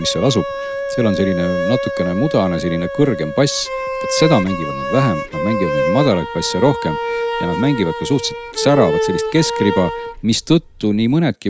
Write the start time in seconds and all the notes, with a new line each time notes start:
0.00 C#5
3.64 C5
4.47 C#5
5.31 C5
6.10 A#4
8.55 A4
9.33 A#4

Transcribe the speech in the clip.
mis seal asub. seal on selline natukene mudane, selline kõrgem bass. vot seda mängivad nad vähem, nad mängivad neid madalaid basse rohkem ja nad mängivad ka suhteliselt säravat sellist keskriba, mistõttu nii mõnedki